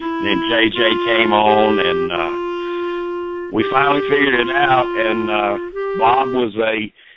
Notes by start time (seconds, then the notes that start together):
0.00 E4
0.72 F4
1.43 G4
2.10 F4
3.57 G4
4.30 F4
5.72 G4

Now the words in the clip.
then JJ came on, and uh, we finally figured it out. And uh, Bob was a